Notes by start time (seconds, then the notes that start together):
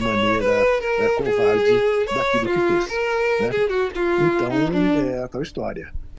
0.00 C#5
0.40 B4
0.80 A#4
1.24 G#4
2.06 C#5
2.45 F4
2.88 A#4
3.51 G#4
3.69 F#4
3.95 F4
4.50 D#4
4.72 D4